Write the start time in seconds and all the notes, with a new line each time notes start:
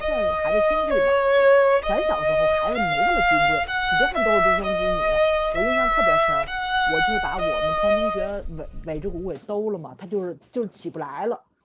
0.00 D#5
0.89 C#5
1.83 D#5
2.74 F5
3.67 F#5
4.15 E5
4.63 D#5
5.53 E5
6.47 F#5
7.38 D#5